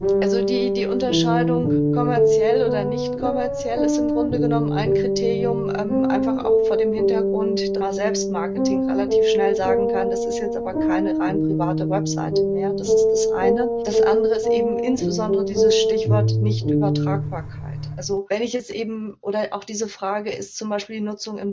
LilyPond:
\new Staff \with { instrumentName = "tuba" } { \time 4/4 \tempo 4 = 112 g2 e4 d4 | a4 b4 cis'4 d'4 | d4 g2 c'4 | a4 g2. |
c'4 a4 ais2 | dis'4 dis2 g4 | a4 ais4 a4 ais4 | f8 g8 a4 a,4 d4 | }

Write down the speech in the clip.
Also die, die Unterscheidung kommerziell oder nicht kommerziell ist im Grunde genommen ein Kriterium, ähm, einfach auch vor dem Hintergrund, dass man Selbstmarketing relativ schnell sagen kann, das ist jetzt aber keine rein private Webseite mehr. Das ist das eine. Das andere ist eben insbesondere dieses Stichwort Nichtübertragbarkeit. Also wenn ich jetzt eben, oder auch diese Frage, ist zum Beispiel die Nutzung in